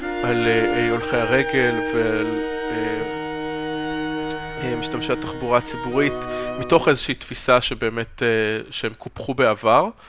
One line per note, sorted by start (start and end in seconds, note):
0.00 0.98 D4
0.00 0.99 F4
0.00 5.92 A#4
0.00 0.99 F5
0.99 2.97 D#4
0.99 6.91 D#4
0.99 1.97 G5
1.98 5.67 F#5
2.99 5.93 D#3
5.68 5.91 A#4
5.91 6.92 B2
5.91 6.91 F#4
5.91 6.89 D#5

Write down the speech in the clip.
על הולכי הרגל ועל אה, משתמשי התחבורה הציבורית מתוך איזושהי תפיסה שבאמת, אה, שהם קופחו בעבר